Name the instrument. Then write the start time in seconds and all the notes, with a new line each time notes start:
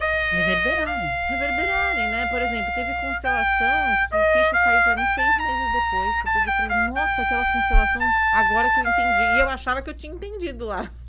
trumpet
0.00 D#5
0.85 F5
3.23 G5
4.11 D#5
4.53 F5
4.96 G5
5.18 A5
5.39 A#5
6.25 A5
6.46 G5
6.69 F5
6.95 G5
7.99 A5
8.84 F5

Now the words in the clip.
Reverberarem. reverberarem, né? Por exemplo, teve constelação que ficha caiu pra mim seis meses depois, que eu peguei e falei, nossa, aquela constelação, agora que eu entendi. E eu achava que eu tinha entendido lá,